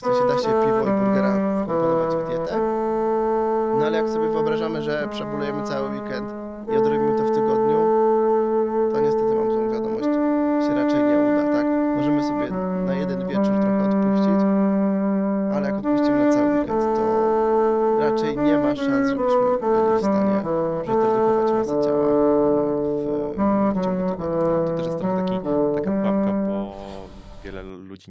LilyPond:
\new Staff \with { instrumentName = "bassoon" } { \time 4/4 \tempo 4 = 72 b8 a8 g4 e4 a4~ | a2 gis2 | a1 | d'2. fis4 |
g2. d'4 | a2 d'8 cis'8 b8 a8 | g8 e8 a4 d2 | g8 fis8 e4 fis8 d8 g4 | }